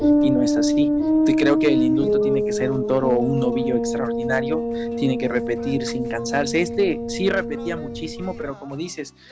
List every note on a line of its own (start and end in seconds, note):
0.00 0.99 D4
0.99 1.99 D#4
2.00 3.00 G#3
3.00 8.50 A#3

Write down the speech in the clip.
y no es así. Y creo que el indulto tiene que ser un toro o un novillo extraordinario, tiene que repetir sin cansarse. Este sí repetía muchísimo, pero como dices,